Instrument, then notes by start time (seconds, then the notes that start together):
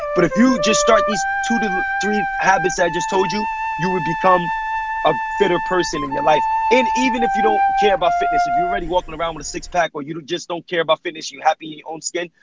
flute
0.00 D5
0.30 C5
0.56 D5
1.11 G5
2.77 A5
5.93 C6
6.09 A5
7.16 G5
7.99 F5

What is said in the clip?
But if you just start these two to three habits that I just told you, you would become a fitter person in your life. And even if you don't care about fitness, if you're already walking around with a six pack or you just don't care about fitness, you're happy in your own skin,